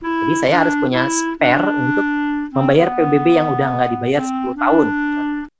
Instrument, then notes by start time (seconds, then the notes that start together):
clarinet
0.01 E4
0.48 D4
0.90 E4
1.39 D4
2.51 C4
2.76 B3
4.13 C4
4.55 D4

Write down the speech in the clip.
Jadi saya harus punya spare untuk membayar PBB yang udah enggak dibayar 10 tahun misalnya.